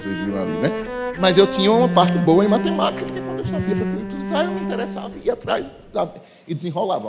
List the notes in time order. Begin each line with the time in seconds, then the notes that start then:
0.00 D#4
0.29 A3
0.85 B3
1.17 C4
1.71 F3
2.28 G3
2.89 C3
3.43 F#3
3.98 G3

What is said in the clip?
vocês viram ali, né? Mas eu tinha uma parte boa em matemática, porque quando eu sabia para que eu utilizar, eu me interessava, ia atrás e desenrolava.